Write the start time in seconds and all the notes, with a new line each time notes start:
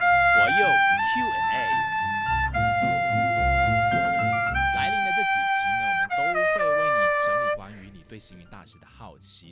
0.00 F5
0.47 G5
0.98 A5
2.53 F5
4.54 G5
6.09 F5
6.34 D#5
6.58 D5